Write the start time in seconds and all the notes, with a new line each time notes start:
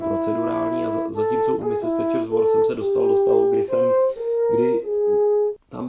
0.00 E4
1.13 A4
1.62 G#4
1.82 E4
2.30 A4
2.79 G4
3.68 C5
4.16 A#4
4.83 G#4